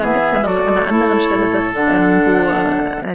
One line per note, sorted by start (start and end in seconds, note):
0.00 0.43 E3
0.00 0.43 B3
0.00 0.44 G#4
0.00 0.46 E5
0.43 0.63 F#3
0.43 0.86 F#4
0.43 3.03 A4
0.43 0.84 D5
0.63 0.84 G#3
0.84 1.28 A3
0.84 1.74 E4
0.84 1.71 C#5
1.33 1.73 A2
1.73 3.03 D3
1.73 3.03 D4
1.73 3.03 F#5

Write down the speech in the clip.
dann gibt's ja noch an einer anderen Stelle das, ähm, wo äh,